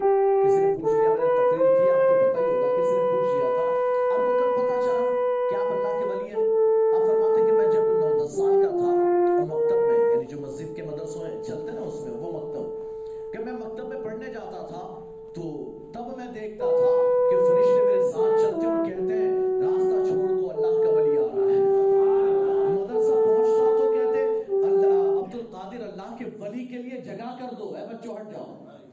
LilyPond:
\new Staff \with { instrumentName = "horn" } { \time 4/4 \tempo 4 = 76 g'4 a'8 b'8 c''4 b'4~ | b'1 | a'2~ a'8 g'8 f'4 | ais'4 a'2.~ |
a'1~ | a'4 b'2 a'8 e'8 | fis'2 a'4 g'4~ | g'4 a'2 g'4 | }